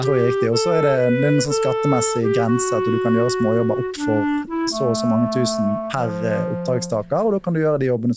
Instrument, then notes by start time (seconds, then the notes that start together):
clarinet
0.00 G4
0.49 A4
0.97 B4
1.47 A4
2.21 G4
2.45 F#4
3.94 D4
4.47 E4
4.70 A3
5.94 F3